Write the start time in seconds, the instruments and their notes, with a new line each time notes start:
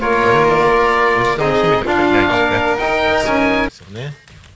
0.00 double bass A#3, trombone F4, violin A#4, oboe C#5
0.48 oboe D5
1.37 double bass C4, trombone D#4, violin G#4, oboe D#5
1.84 double bass D4, trombone D4, violin F4, oboe F5
2.30 double bass A#3, violin A#4
2.77 double bass D#4, trombone D#4, oboe G5
3.25 double bass C#4, oboe G#5